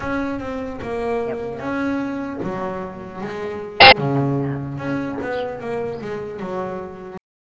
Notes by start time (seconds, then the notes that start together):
0.00 C#4
0.39 C4
0.81 A#3
1.59 C#4
2.42 F#3
3.21 G#3
3.98 C#3
4.78 C#4
5.21 B3
5.60 A#3
6.01 G#3
6.39 F#3